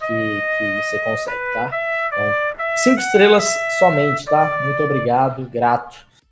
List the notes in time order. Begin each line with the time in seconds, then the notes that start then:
0.00 D#5
1.26 B4
1.71 E5
2.11 D5
2.58 E5
2.96 F#5
3.38 E5
4.26 D5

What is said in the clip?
que, que você consegue, tá? Então, cinco estrelas somente, tá? Muito obrigado, grato.